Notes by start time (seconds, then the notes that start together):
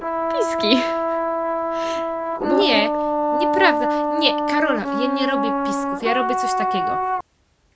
0.00 E4
2.42 D4
4.81 C#4
6.04 F#4